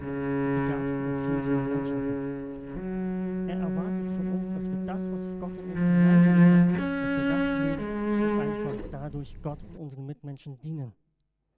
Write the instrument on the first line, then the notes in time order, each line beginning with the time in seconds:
cello
0.00 C#3
2.75 F#3
5.75 F3
6.78 C#4
7.77 G#3